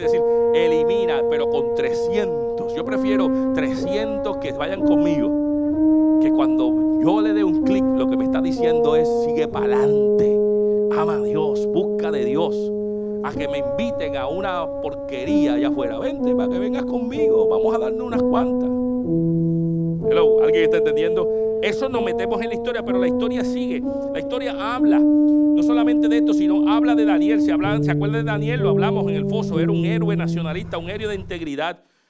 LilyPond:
\new Staff \with { instrumentName = "tuba" } { \time 4/4 \tempo 4 = 63 ais2. c'4 | cis'4 d'4 dis'2 | c'4 ais4 gis2~ | gis2 cis'2 |
d'8 cis'8 b4 a4 b4 | e4 a2 ais4 | b4 cis'4 d'2~ | d'4 d4 g4 e4 | }